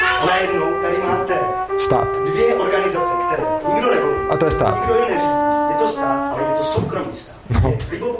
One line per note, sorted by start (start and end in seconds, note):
0.00 0.43 F#4
0.46 1.28 G4
1.28 1.68 F#4
1.68 2.95 G4
2.95 3.37 F4
3.41 3.62 D#4
3.62 3.83 D4
3.85 4.67 G4
4.67 5.09 F#4
5.13 5.94 D4
5.94 6.36 C#4
6.37 6.79 D#4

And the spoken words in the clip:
A najednou tady máte stát. dvě organizace, které nikdo nevolí. A to je stát. Nikdo je neřídí je to stát, ale je to soukromý stát. No.